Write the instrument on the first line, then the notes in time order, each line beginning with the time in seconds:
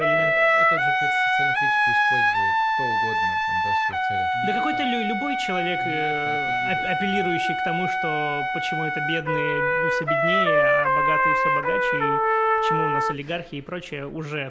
trumpet
0.00 E5
0.77 F#5
1.55 G#5
2.34 A5
3.92 F#5
9.25 B4
10.07 E5
10.45 D5
10.84 C5
11.63 B4
11.99 A4